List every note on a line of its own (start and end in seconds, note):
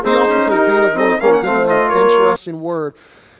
0.00 0.26 C4
0.00 1.20 D#4
0.00 0.47 G#4
0.00 0.50 C5
0.28 0.51 C#4
0.48 0.94 D#4
0.48 0.96 G4
0.48 0.97 A#4
0.94 1.17 C4
0.94 1.20 A4
0.94 1.20 D#5
1.20 1.45 A#3
1.20 1.44 C#4
1.20 1.44 A#4
1.20 1.32 F5
1.32 1.43 F#5
1.43 1.92 A3
1.43 1.67 C4
1.43 1.88 C5
1.43 1.66 F5
1.67 2.36 F4
1.67 1.89 D#5
1.88 2.36 A#3
1.88 2.35 A#4
1.88 2.36 C#5